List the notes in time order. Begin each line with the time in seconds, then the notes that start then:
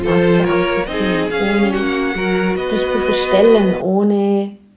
0.00 F4 A4 C5
0.06 F3
0.44 A#3 A#4 C#5
0.85 C4 D#4 G#4 D#5
1.30 C#4 F5
1.71 A#3 F#4 F#5
2.14 F#3 F#4 A#4
2.55 B3 B4 D#5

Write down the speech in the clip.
Maske anzuziehen, ohne dich zu verstellen, ohne